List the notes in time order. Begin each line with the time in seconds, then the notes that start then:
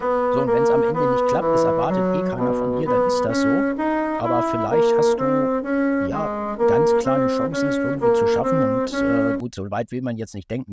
0.00 B3
0.46 A#3
0.93 B3
1.39 E3
1.88 F#3
2.37 B2
2.85 B3
3.27 C#4
3.77 D#4
4.23 E4
4.70 A#3
5.17 C4
5.62 C#4
6.11 G#3
6.57 A#3
7.03 C4
7.50 C#4
8.00 A#3
8.42 C4
8.91 C#4